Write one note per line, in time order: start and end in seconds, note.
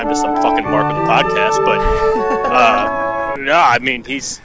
0.00 0.62 D4
0.00 0.32 D4
0.00 0.61 A4
0.00 0.34 F#5
0.32 0.62 E4
0.32 0.62 G5
0.62 0.95 D3
0.62 0.93 F#4
0.62 2.15 D5
0.62 2.46 A5
0.94 1.21 E3
0.94 1.24 G4
1.21 1.51 F#3
1.21 2.16 A4
1.54 1.84 G3
1.85 2.46 A3
2.15 2.77 F#4
2.15 3.36 C#5
2.46 2.78 B3
2.46 3.36 G#5
2.77 3.36 C#4
2.77 3.36 E4